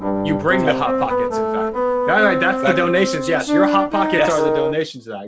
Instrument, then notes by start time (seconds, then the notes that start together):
bassoon
0.00 G2
0.46 C3
0.85 C4
1.08 B3
1.29 A3
1.72 B3
2.16 C4
3.46 D4
3.91 D#4
4.35 D#3